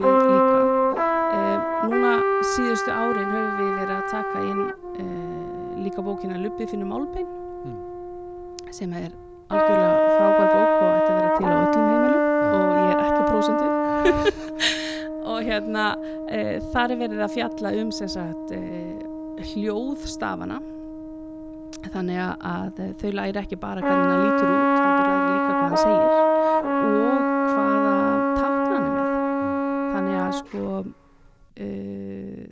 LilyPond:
\new Staff \with { instrumentName = "trombone" } { \time 4/4 \tempo 4 = 63 c'4 e'4 g'2~ | g'4 f'2.~ | f'2 dis'2 | d'2. dis'4~ |
dis'1~ | dis'1~ | dis'4 cis'2 dis'4 | cis'1 | }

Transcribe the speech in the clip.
við líka. Um, núna síðustu árin höfum við verið að taka inn líka bókina Luppi finnum álbein Mm. sem er algjörlega frábær bók og ætti að vera til á öllum heimilum Já. og ég er ekki á prósendu og hérna e, þar er verið að fjalla um sagt e, hljóðstafana þannig að, þau læra ekki bara hvernig hann lítur út heldur læra líka hvað hann segir og hvaða tákna hann er með Mm. þannig að sko uh,